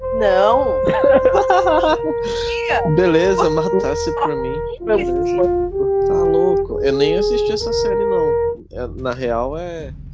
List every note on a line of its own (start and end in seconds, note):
0.00 1.90 C5
1.90 4.76 A#4
4.80 5.71 F4
5.71 6.66 G4
6.68 7.60 G#4
7.60 8.55 A#4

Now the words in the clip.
Não! Beleza, matasse por mim. Beleza. Tá louco. Eu nem assisti essa série, não. É, Na real, é.